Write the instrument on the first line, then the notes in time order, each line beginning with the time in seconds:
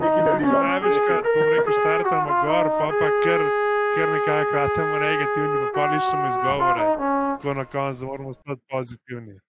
trombone
0.00 D#4
0.42 C#4
0.81 G#4
1.23 A#4
1.65 G#4
2.04 F#4
2.27 F4
2.47 D#4
2.89 G#4
5.73 F#4
6.59 F4
6.78 D#4
6.98 C#4